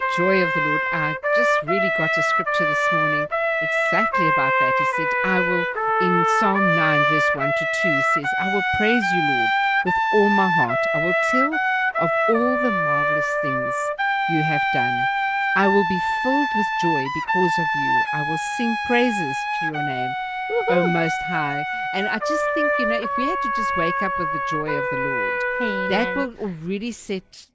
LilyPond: \new Staff \with { instrumentName = "trumpet" } { \time 4/4 \tempo 4 = 73 c''4. d''8 e''4 d''4 | e''4 c''4 b'4 a'4 | d''4 e''4 fis''4 g''4 | a''4 e''4 fis''8 e''8 d''4~ |
d''4 g''2 a''4~ | a''8. b''16 a''4 gis''2 | fis''2. d''4 | cis''2 b'2 | }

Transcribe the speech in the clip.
joy of the Lord. I just really got a scripture this morning exactly about that. He said, I will, in Psalm 9, verse 1 to 2, he says, I will praise you, Lord, with all my heart. I will tell of all the marvelous things you have done. I will be filled with joy because of you. I will sing praises to your name. Oh, o Most High. And I just think, you know, if we had to just wake up with the joy of the Lord, Amen. that will really set